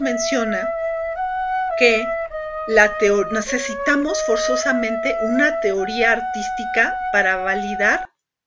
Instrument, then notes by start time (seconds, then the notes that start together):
flute
0.00 E5
1.15 F#5
1.70 E5
2.29 D#5
3.46 C#5
4.05 D#5
4.60 E5
5.76 F#5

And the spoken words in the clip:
menciona que la necesitamos forzosamente una teoría artística para validar